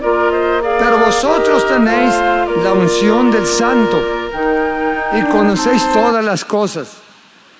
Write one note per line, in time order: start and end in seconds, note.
0.00 1.24 A#3
0.00 0.61 F4
0.00 0.32 A#4
0.00 0.31 D5
0.31 0.62 C5
0.31 0.61 D#5
0.61 1.22 G#4
0.61 1.23 D5
0.61 1.24 F5
1.23 1.85 D#3
1.23 1.84 G4
1.23 1.86 A#4
1.23 1.85 D#5
1.85 2.46 A3
1.85 4.30 F4
1.85 2.46 C5
1.85 2.45 F5
2.45 4.30 A#3
2.45 5.53 A#4
2.45 4.29 D5
4.32 4.93 D#3
4.32 6.12 D#4
4.32 5.54 G5
4.93 5.20 D#4
5.20 5.50 D4
5.54 6.12 C4
5.54 6.12 C5
5.54 6.12 A5